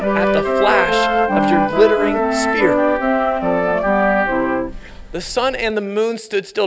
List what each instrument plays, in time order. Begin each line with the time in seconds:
0.00 bassoon G3, clarinet G4, oboe B4, flute D5
0.43 bassoon C4, oboe C5, flute E5
0.65 bassoon B3
0.85 bassoon A3, clarinet A4, flute F5
1.27 bassoon G3, clarinet D4, flute G5
1.49 oboe B4
1.69 bassoon G#3, clarinet E4, flute E5
1.96 clarinet D4
2.12 bassoon A3, clarinet C4, oboe A4
2.55 bassoon B3, clarinet D4, flute D5
2.76 oboe G4
2.99 bassoon C4, clarinet C4, flute E5
3.41 bassoon F3, oboe A4, flute D5
3.63 clarinet B3
3.72 clarinet A3
3.81 bassoon G3, clarinet B3, oboe G4
4.25 bassoon C3, clarinet E4, flute C5